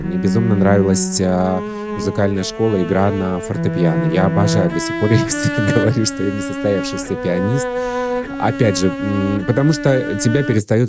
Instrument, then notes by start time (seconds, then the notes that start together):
cello
0.02 F#3
1.19 G#3
2.35 A3
3.53 E3
4.70 E4
5.29 D4
5.88 C#4
7.06 B3
8.26 C#4
9.40 D4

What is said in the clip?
Мне безумно нравилась а, музыкальная школа, игра на фортепиано. Я обожаю, до сих пор я говорю, что я не состоявшийся пианист. Опять же, потому что тебя перестают